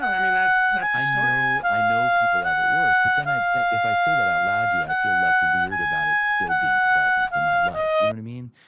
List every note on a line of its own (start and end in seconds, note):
0.00 0.80 F#5
0.80 1.61 G#5
1.62 2.43 F5
2.43 3.24 F#5
3.24 4.86 F5
4.87 5.68 F#5
5.69 6.48 G#5
6.48 7.29 F#5
7.30 7.71 F5
7.72 8.12 D#5